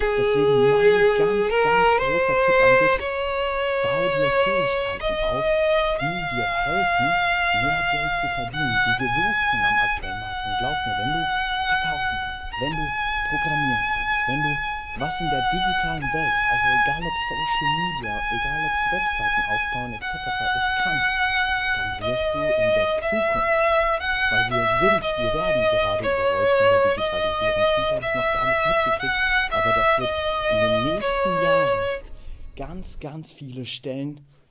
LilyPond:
\new Staff \with { instrumentName = "violin" } { \time 4/4 \tempo 4 = 60 gis'4. ais'8 c''4 cis''4~ | cis''4 dis''4 f''2~ | f''8 fis''8 gis''4 fis''2~ | fis''8 ais''16 gis''2~ gis''16 fis''4 |
gis''4 ais''4 gis''2 | fis''2 dis''4 e''4 | fis''8 e''8 dis''4 cis''4 dis''4 | e''4 fis''8 e''8 dis''4 cis''4 | }